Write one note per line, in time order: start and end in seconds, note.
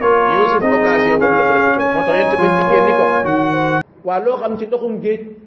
0.00 0.59 A#3
0.00 0.62 F4
0.00 0.59 A#4
0.00 0.59 C#5
0.59 1.20 C4
0.59 1.19 D#4
0.59 1.75 G#4
0.59 1.19 D#5
1.19 2.07 C#4
1.19 2.37 C#4
1.19 1.78 F5
1.75 3.51 C#5
1.75 3.25 G#5
2.07 2.36 D#4
2.37 2.66 F3
2.37 3.23 F4
2.67 3.24 A#3
3.23 3.81 D#3
3.23 3.81 F#4
3.23 3.81 F#5
3.51 3.81 C5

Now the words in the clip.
yusuf occasion boobu la profité moo tax yente bañ dikkee ni ko waa loo xam ci ndoxum géej